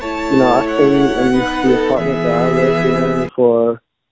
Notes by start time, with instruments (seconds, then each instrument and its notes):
0.00 cello A3, viola E4, violin C#5 A5
0.68 violin F#5
1.32 cello B3, viola D#4, violin B4
1.65 violin A4
1.95 cello E3, viola B3, violin G#4 E5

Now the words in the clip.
you know, I stayed in the apartment that I lived in for